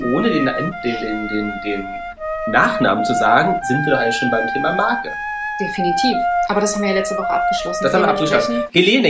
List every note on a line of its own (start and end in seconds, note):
0.00 0.71 D#5
0.71 2.16 F5
2.17 2.89 D#5
2.93 3.60 F5
3.60 5.04 G5
5.04 5.76 G#5
5.77 6.12 G5
6.12 6.48 F5
6.49 7.21 D#5
7.21 7.57 F5
7.57 7.94 D#5
7.96 8.68 D5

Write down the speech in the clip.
ohne den, den, den, den, den Nachnamen zu sagen, sind wir doch eigentlich schon beim Thema Marke. Definitiv. Aber das haben wir ja letzte Woche abgeschlossen. Das haben wir abgeschlossen. Helene,